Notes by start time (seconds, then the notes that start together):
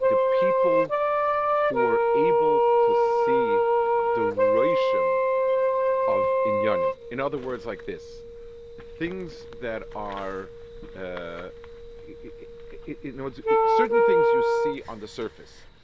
0.00 C5
0.88 D5
1.72 A#4
4.36 C5
6.95 A#4
13.43 A4
13.89 A#4